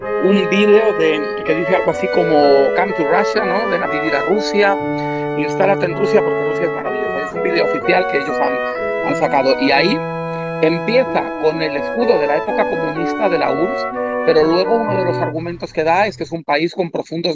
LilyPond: <<
  \new Staff \with { instrumentName = "trumpet" } { \time 4/4 \tempo 4 = 125 dis''2. e''4 | fis''4 e''2 d''4 | e''4 fis''2.~ | fis''16 e''2 dis''4 e''8.~ |
e''16 fis''4 dis''4 e''4 fis''8.~ | fis''16 gis''2.~ gis''8.~ | gis''4 a''4 gis''4 fis''4 | e''4 d''4 cis''8 b'4. | }
  \new Staff \with { instrumentName = "horn" } { \time 4/4 c''2. cis''4 | d''2 cis''4 b'4 | a'1~ | a'2.~ a'16 b'8.~ |
b'16 cis''4 b'2~ b'8.~ | b'1 | cis''2 b'4 a'8 b'8 | cis''4 b'4 ais'4 fis'4 | }
  \new Staff \with { instrumentName = "trombone" } { \time 4/4 gis'2.~ gis'8 a'8 | b'2 a'4 fis'8 g'8 | fis'8 e'8 d'2.~ | d'16 cis'2 fis'4 b8.~ |
b16 fis'2 e'4. dis'16~ | dis'16 e'2.~ e'8.~ | e'4 fis'8 e'8 d'8 e'8 fis'4~ | fis'2 e'8 d'4. | }
  \new Staff \with { instrumentName = "tuba" } { \time 4/4 gis2. cis'4 | b8 a8 gis4 a4 b4 | cis'4 d'4 d2~ | d16 a2 gis8 fis8 gis8.~ |
gis16 ais4 b4 gis8 e8 b8.~ | b16 e2~ e8. e'8 dis'8 | cis'8 b8 a4 b8 cis'8 d'4 | ais4 b4 fis4 b,4 | }
>>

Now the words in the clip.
un vídeo de, que dice algo así como Come to Russia, ¿no? Ven a vivir a Rusia, instálate en Rusia porque Rusia es maravillosa. Es un vídeo oficial que ellos han, han sacado. Y ahí Empieza con el escudo de la época comunista de la URSS, pero luego uno de los argumentos que da es que es un país con profundos